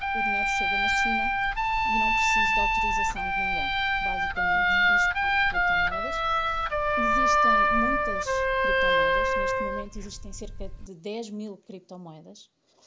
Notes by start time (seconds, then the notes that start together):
0.00 G5
1.55 A5
3.15 G5
4.35 F5
5.14 G5
5.53 F5
5.90 E5
6.70 D5
8.25 C5